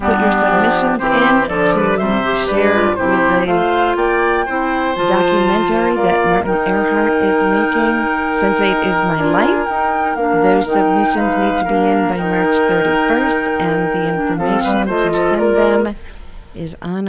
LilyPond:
<<
  \new Staff \with { instrumentName = "flute" } { \time 4/4 \tempo 4 = 121 g'2 c''4 d''4 | e''4 d''4 c''4 f''4 | g''2 a''2 | f''4 g''2.~ |
g''2~ g''8 gis''4 g''8~ | g''8 f''4 g''4 f''4.~ | f''8 g''2.~ g''8~ | g''4 f''4 dis''4 d''4 | }
  \new Staff \with { instrumentName = "oboe" } { \time 4/4 d'2 g'4 a'8 b'8 | c''4 b'4 g'4 c''4 | d''4 c''2. | d''4 ais'2.~ |
ais'1~ | ais'2~ ais'8 b'4 ais'8~ | ais'1~ | ais'4 a'8 b'8 c''8 a'8 ais'4 | }
  \new Staff \with { instrumentName = "clarinet" } { \time 4/4 b2 c'4 f4 | g8 g'4 f'8 e'4 f'4~ | f'4 e'4 f'2~ | f'4 dis'2.~ |
dis'2~ dis'8 f'4 dis'8~ | dis'8 d'4 dis'2 d'8~ | d'8 dis'2.~ dis'8~ | dis'8 d'8 c'4 f'2 | }
  \new Staff \with { instrumentName = "bassoon" } { \time 4/4 g4 f4 e4 d4 | c4 g,4 c4 a4 | ais4 c'4 f2 | ais4 dis2.~ |
dis4. dis'4 d'4 dis'8~ | dis'8 ais4 dis4 gis4 ais8~ | ais8 dis2.~ dis8~ | dis4 f8 g8 a8 f8 ais4 | }
>>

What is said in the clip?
put your submissions in to share with a documentary that Martin Earhart is making. Sense8 is my life. Those submissions need to be in by March 31st, and the information to send them is on